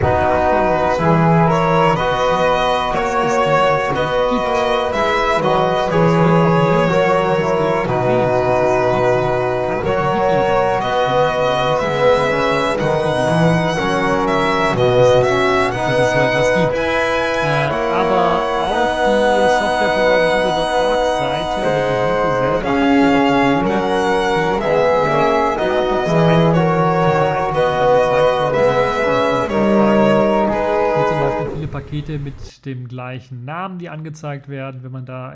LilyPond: <<
  \new Staff \with { instrumentName = "violin" } { \time 4/4 \tempo 4 = 61 b'4. cis''8 dis''4 cis''4 | dis''4 e''8 dis''8 cis''2 | b'2 cis''4 dis''4 | e''4 fis''4. e''8 dis''8 e''8 |
fis''4 gis''4 fis''2~ | fis''2. f''4 | fis''4 e''4 dis''4 cis''4 | dis''4 e''4 cis''4 b'4 | }
  \new Staff \with { instrumentName = "flute" } { \time 4/4 fis'4 gis'8 ais'8 b'4 cis''4 | b'2. ais'4 | fis'2 ais'4 b'4~ | b'2 ais'4 fis'4 |
b'2 cis''4 b'4~ | b'2 c''4 gis'4 | ais'4 gis'4 fis'8 gis'8 ais'4 | b'2 ais'4 gis'4 | }
  \new Staff \with { instrumentName = "trombone" } { \time 4/4 dis'4 e'4 fis'2~ | fis'4 e'8 fis'8 gis'4 fis'8 e'8 | dis'2 fis'2 | b8 cis'8 dis'4 cis'4 b8 cis'8 |
dis'4 e'2 dis'4~ | dis'2. cis'4~ | cis'4 b8 cis'8 dis'8 e'8 fis'4~ | fis'4 b8 cis'8 dis'2 | }
  \new Staff \with { instrumentName = "double bass" } { \time 4/4 b4 e4 b4 ais4 | b8 ais8 gis8 fis8 e4 fis4 | b,2 fis4 b4 | gis4 dis8 e8 fis4 b,4 |
b4 e'4 ais4 b4~ | b2 gis4 cis'4 | fis4 gis8 ais8 b8 e4 dis8 | b4 gis4 g4 gis4 | }
>>